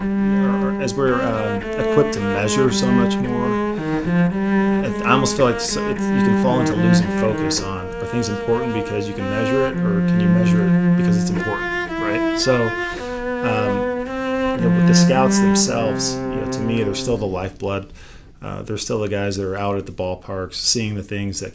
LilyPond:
\new Staff \with { instrumentName = "cello" } { \time 4/4 \tempo 4 = 111 g2 c'8 ais8 a4 | ais8 gis8 g4 gis4 dis8 f8 | g4 gis4 ais8 gis8 g4 | dis8 f8 g8 dis8 ais2~ |
ais4 c'4 f2~ | f4 f'4 e'4 f'4 | b2 c'4 f4 | g4 c2. | }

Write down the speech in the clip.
are, as we're um, equipped to measure so much more, I almost feel like it's, you can fall into losing focus on are things important because you can measure it, or can you measure it because it's important, right? So, um, you know, with the scouts themselves, you know, to me, they're still the lifeblood. Uh, they're still the guys that are out at the ballparks, seeing the things that